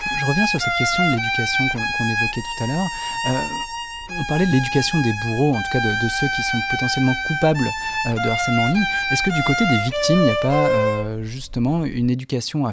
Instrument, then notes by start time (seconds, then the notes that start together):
violin
0.00 G#5
0.59 F5
1.17 G5
1.77 G#5
2.33 A#5
4.09 G#5
5.52 G5
7.54 A5
8.16 F5
8.74 G5
9.29 F5
9.91 D5
10.50 C5